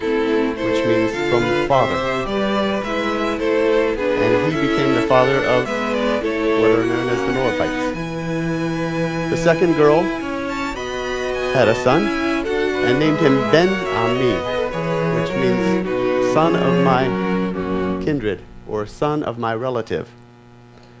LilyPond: <<
  \new Staff \with { instrumentName = "violin" } { \time 4/4 \tempo 4 = 106 a'4 c''4 f''4 e''4 | d''4 e''4 c''4 b'4 | e''4 fis''4 e''8 d''8 cis''4 | fis''2 gis''2~ |
gis''2~ gis''8 a''8 b''4 | gis''8 a''8 gis''4 fis''4 e''4 | fis''8 e''8 dis''4 cis''2 | b'4 cis''4 ais'4 fis'4 | }
  \new Staff \with { instrumentName = "violin" } { \time 4/4 e'4 a'4. b'8 c''4 | b'2 a'4 gis'4 | a'2 b'4 a'4 | fis'4 b'2.~ |
b'2 cis''4 dis''4~ | dis''4 e''4 a'8 b'4. | cis''4. b'4. ais'4 | fis'4 gis'4 fis'4 cis'4 | }
  \new Staff \with { instrumentName = "viola" } { \time 4/4 c'4 e'4 f'4 g'4~ | g'4 e'2 d'4 | e'4 d'4 b4 e'4~ | e'8 cis'8 dis'4 e'2~ |
e'2. fis'4~ | fis'4 e'4 fis'4 gis'4 | fis'4. gis'16 a'16 gis'4 fis'8 e'8 | dis'4 cis'2 ais4 | }
  \new Staff \with { instrumentName = "cello" } { \time 4/4 a2 d4 c4 | g4 gis4 a4 b4 | cis'4 d'4 gis4 a4 | ais4 b4 e2~ |
e4 e'4 cis'4 b4~ | b4 cis'4 d'4 gis4 | ais4 b4 e4 fis4 | b,4 f4 fis4 fis,4 | }
>>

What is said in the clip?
which means from father. And he became the father of what are known as the Moabites. The second girl had a son and named him Ben Ami, which means son of my kindred or son of my relative.